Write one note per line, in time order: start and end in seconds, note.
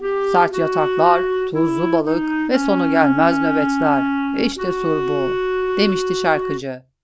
0.00 0.50 G4
0.50 1.51 F#4
1.51 2.02 E4
2.02 2.50 D#4
2.50 4.53 C#4
4.56 6.59 F#4